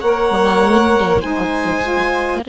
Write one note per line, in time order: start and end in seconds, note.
0.00 1.22 A#3
0.00 1.21 A#4
0.00 1.20 C#5
0.00 1.20 F#5
1.20 2.40 G#3
1.20 1.81 D#4
1.20 2.40 C5
1.20 2.40 G#5
1.82 2.40 F4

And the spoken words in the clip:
mengalun dari outdoor speaker